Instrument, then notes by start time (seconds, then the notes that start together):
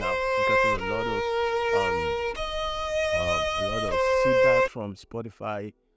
violin
0.00 C5
0.78 A#4
2.36 D#5
3.91 C5